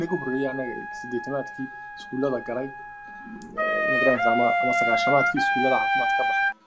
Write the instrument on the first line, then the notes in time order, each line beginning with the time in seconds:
trumpet
0.00 G#5
3.57 D#5
4.16 F5
5.36 G5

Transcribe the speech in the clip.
naga horreeyay annaga sideetamaadkii iskuullada galay magaranaysa ama ama sagaashamaadkii iskuullada caafimaad ka baxay.